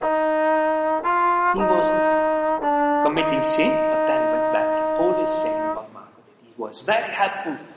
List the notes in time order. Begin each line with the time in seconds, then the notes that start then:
0.02 D#4
1.03 F4
1.59 D#4
2.61 D4
3.16 D#4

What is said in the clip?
He was committing sin, but then he went back. And Paul is saying about Marco that he was very helpful